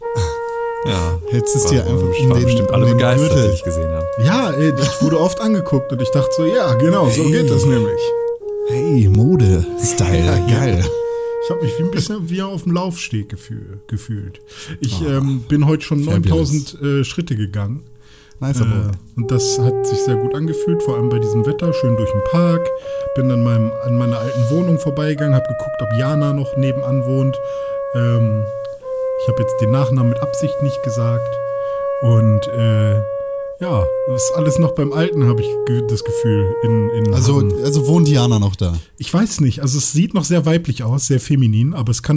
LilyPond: \new Staff \with { instrumentName = "horn" } { \time 4/4 \tempo 4 = 50 ais'4 gis'8 ais'8 c''4 cis''4~ | cis''4 c''4 ais'4 gis'8 fis'8 | f'4 ais'4 gis'2~ | gis'1 |
g'4 gis'4 c''4 cis''4~ | cis''4 dis''4 cis''2 | c''4 cis''2. | c''4 gis'4 ais'4 gis'4 | }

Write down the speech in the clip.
Ja. Hättest es dir einfach um den- bestimmt um alle den begeistert, Gürtel. die ich gesehen habe. Ja, ich wurde oft angeguckt und ich dachte so, ja, genau, so geht das nämlich. Hey, Mode-Style. Ja, ja. Geil. Ich habe mich wie ein bisschen wie auf dem Laufsteg gefühl, gefühlt. Ich ähm, bin heute schon fabulous. 9000 äh, Schritte gegangen. Nice, Äh, aber. und das hat sich sehr gut angefühlt, vor allem bei diesem Wetter, schön durch den Park. Bin an, meinem, an meiner alten Wohnung vorbeigegangen, habe geguckt, ob Jana noch nebenan wohnt. Ähm, ich habe jetzt den Nachnamen mit Absicht nicht gesagt. Und äh, ja, das ist alles noch beim Alten, habe ich das Gefühl. In, in Also, Hamm. also wohnt Diana noch da? Ich weiß nicht, also es sieht noch sehr weiblich aus, sehr feminin, aber es kann